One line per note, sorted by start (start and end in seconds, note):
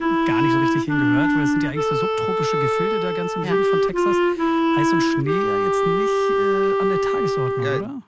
0.00 0.86 E4
0.86 1.73 D4
1.74 3.47 A4
3.47 3.91 G4
3.92 4.36 F4
4.36 5.23 E4
5.24 7.85 G4